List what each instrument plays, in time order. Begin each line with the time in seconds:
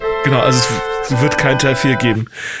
0.00 tuba A3, trombone A4, oboe C5, flute E5
0.54 flute F#5
1.07 tuba B3, trombone D4, oboe B4, flute G5
1.62 tuba C#4, trombone E4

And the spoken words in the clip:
genau, also es wird kein Teil 4 geben.